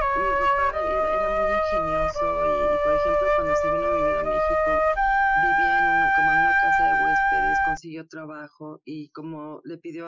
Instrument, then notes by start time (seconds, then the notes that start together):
flute
0.00 C#5
0.72 D#5
2.14 D5
4.23 D#5
4.95 G5